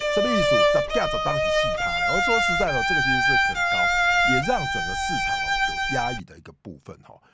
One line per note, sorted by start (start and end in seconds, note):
0.00 0.87 D5
0.89 1.77 D#5
1.77 2.65 F5
2.67 3.54 G5
3.54 4.42 F5
4.42 6.18 G5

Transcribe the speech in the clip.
什么意思？十价值当时细趴了。我说实在的，这个其实是很高，也让整个市场哦有压抑的一个部分哈。